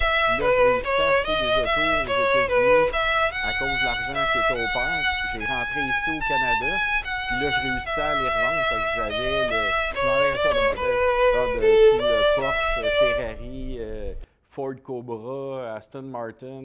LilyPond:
\new Staff \with { instrumentName = "violin" } { \time 4/4 \tempo 4 = 145 e''4 b'4 cis''4 dis''4 | e''4 cis''4 b'4 e''4 | fis''2 e''4 fis''4~ | fis''4 gis''2 a''4 |
gis''4 fis''2 e''4~ | e''2 dis''4 e''4 | cis''4 d''8 cis''8 b'2 | a'4 d''4 e''4 d''4 | }